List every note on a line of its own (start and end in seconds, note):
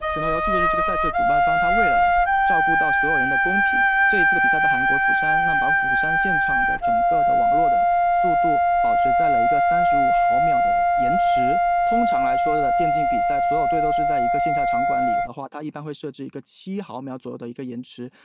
0.01 1.13 D#5
1.13 2.25 F5
2.25 6.78 G5
6.80 15.27 F5